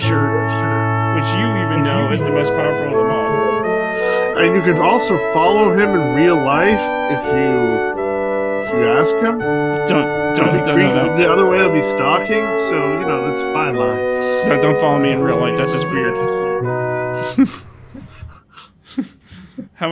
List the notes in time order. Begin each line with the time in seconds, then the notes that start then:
0.00 A2 C#4 E4 A4
2.17 G#3 B3 B4
2.88 A3 C#5
3.27 G#3
3.61 F#3 A4 D#5
3.98 B3
4.33 A3 C#4 E5
4.69 B3 D4
5.06 C#4 E4
5.41 A3 C#4
5.77 D4 F#5
5.83 D4
6.12 C#4
6.50 B3 B4 G5
7.22 A3 F#4 F#5
7.94 G3 B4 E5
8.66 A3 C#4 A4
9.39 D3 D4 F#5
10.13 D4
10.49 C#4
10.84 B3 B4
11.21 A3
11.55 G3 E5
12.27 A3 C#4 A4
12.64 G4
13.00 A#3 F#4 F#5
13.72 B3 D#5
14.45 G#3 G#4
15.18 E3 C#5
15.89 F#3 A#3 F#4
16.59 B2 D#4 B4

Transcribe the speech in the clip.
shirt, which you even know is the most powerful of them all. And you can also follow him in real life if you if you ask him. Don't It'll be don't no, no, creepy. no, The other way I'll be stalking. So you know that's a fine line. no don't follow me in real life. That's just weird. How